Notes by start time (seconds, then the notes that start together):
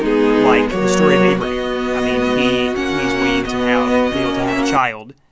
0.00 G#3 B3 D#4 G#4
0.69 F#3 A#3 F#4 C#5
1.38 B3 D#5
2.75 A#3 C#4 F#5
3.44 B3 D#5
4.12 A#3 C#4
4.47 E5
4.62 F#5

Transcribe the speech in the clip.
like the story of Abraham. I mean, Mm-hmm. he he's waiting to have be able to have a child,